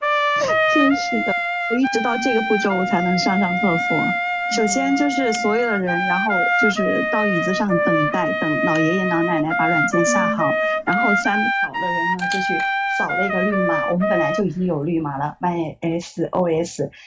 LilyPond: \new Staff \with { instrumentName = "trumpet" } { \time 4/4 \tempo 4 = 133 d''4 dis''4 f''2 | g''2 f''2~ | f''1~ | f''4 g''4 f''4 dis''4~ |
dis''4 d''4 dis''2~ | dis''4 f''4 d''4 dis''4 | f''4 g''4 ais''4 g''4~ | g''4 f''8 dis''8 d''4 dis''4 | }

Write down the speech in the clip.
真是的，我一直到这个步骤我才能上上厕所。首先就是所有的人，然后就是到椅子上等待，等老爷爷老奶奶把软件下好，然后三小的人呢就去扫那个绿码。我们本来就已经有绿码了，MySOS，